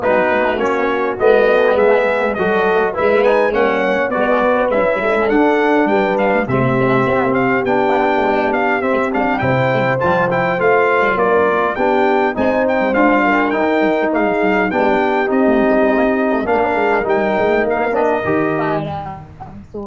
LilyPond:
<<
  \new Staff \with { instrumentName = "trumpet" } { \time 4/4 \tempo 4 = 102 b'4 cis''4 dis''4 e''4 | dis''4 e''8 gis''8 fis''4 d''4 | e''4 fis''4 g''8 f''8 e''4~ | e''8 f''8 g''4. f''8 e''8 f''8 |
g''4 a''8 g''8 f''4 d''4 | g''4 gis''8 g''8 f''4 g''4 | f''4 g''4 dis''2 | f''4 g''4 f''8 dis''4. | }
  \new Staff \with { instrumentName = "horn" } { \time 4/4 fis'2. gis'4 | a'4 b'4 cis''4 b'4~ | b'8 a'4. b'4 g'4~ | g'1 |
c''2. ais'4 | g'4 c''4. ais'4. | gis'4 g'2. | ais'1 | }
  \new Staff \with { instrumentName = "trombone" } { \time 4/4 dis'4 cis'4 b2 | fis'4 e'8 dis'8 cis'4 fis'4 | e'4 d'2 c'4~ | c'4 d'2 c'8 d'8 |
e'4 f'8 e'8 f'2 | d'4 dis'4 f'4 dis'4~ | dis'4 d'4 dis'2 | d'4 dis'4. d'8 g'4 | }
  \new Staff \with { instrumentName = "tuba" } { \time 4/4 b4 ais4 a4 gis4 | fis4 gis4 ais4 b4 | cis'4 d'4 g4 c4 | c'4 b2 c'4 |
c4 f4 a4 ais4 | b4 c'4 d'4 dis'4~ | dis'4 b4 c'2 | ais8 gis8 g8 gis8 ais4 dis4 | }
>>